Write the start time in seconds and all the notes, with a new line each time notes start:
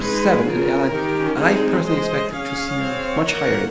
0.00 G#3 D#4 G#4 B4
0.45 C#3 F4 A#4
0.91 D#3 D#4 G4
1.17 C#4
1.37 G#3 C4 D#4 G#4
1.83 G#4 C5 D#5
2.31 C#4 C#5 F5
2.81 C4
3.24 A#3 A#4 F#5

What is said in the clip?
seven, an airline I've personally expected to see much higher in